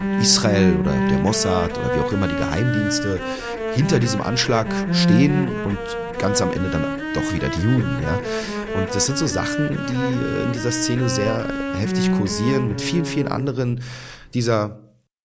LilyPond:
\new Staff \with { instrumentName = "cello" } { \time 4/4 \tempo 4 = 142 g4 fis4 g4 a4 | b4 cis'4 d'4. c'8 | ais8 a8 g8 c'8 ais8 a8 g8 f8~ | f8 fis8 gis8 ais4 b4 cis'8~ |
cis'8 dis'4 e'8 dis'8 cis'8 b8 a8 | gis8 a8 b8 cis'8 d'4 cis'8 b8 | cis'4 dis'4 c'4 cis'4 | fis4 gis4 cis2 | }